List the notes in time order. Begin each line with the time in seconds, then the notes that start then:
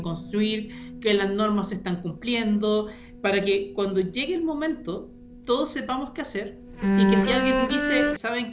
0.00 B3
6.82 G3
7.25 C4
7.69 D4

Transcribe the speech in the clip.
construir, que las normas se están cumpliendo, para que cuando llegue el momento todos sepamos qué hacer y que si alguien dice, ¿saben